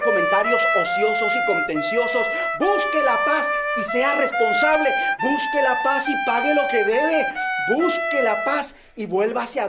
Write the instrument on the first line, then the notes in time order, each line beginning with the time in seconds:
trumpet
0.00 D5
0.43 E5
0.84 F5
1.74 E5
2.60 D5
3.87 E5
4.31 F5
4.72 G5
5.18 A5
6.05 G5
6.91 A5
7.12 G5
7.35 F#5
7.79 E5